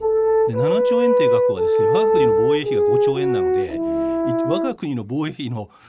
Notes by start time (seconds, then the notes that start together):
0.00 A4
0.53 B4
1.56 A4
2.62 G#4
3.14 F#4
3.68 E4